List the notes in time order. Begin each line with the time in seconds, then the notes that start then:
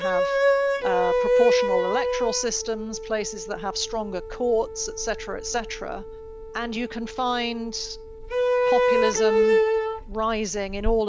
0.00 C#5
0.81 B4
2.47 A4
8.30 B4
9.15 A4